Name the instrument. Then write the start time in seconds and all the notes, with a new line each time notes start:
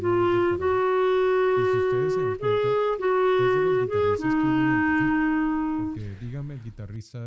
clarinet
0.00 F4
0.58 F#4
2.39 G#4
2.98 F#4
3.87 G#4
4.18 D#4